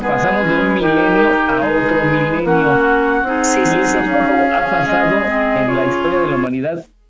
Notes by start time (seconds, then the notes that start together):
0.00 G#3 B3 G#4 B4
0.40 C#4
0.78 D#3 D#4 G4 A#4
1.60 G#3 G#4
1.67 B4
2.43 A#3 C#4 F#4 F#5
3.22 C4 D#4 G#4
4.04 C#4 F5
4.47 C#4
4.87 G#3 D#5
5.26 C4
5.66 C#3 F4 C#5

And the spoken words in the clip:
Pasamos de un milenio a otro milenio. Sí, y sí, eso sí. solo ha pasado en la historia de la humanidad